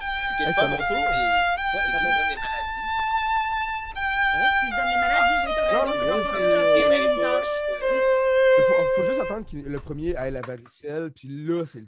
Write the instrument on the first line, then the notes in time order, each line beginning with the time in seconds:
violin
0.00 G5
0.79 F5
1.57 G5
2.36 A5
3.95 G5
4.71 F5
5.46 D#5
5.86 D5
7.81 C5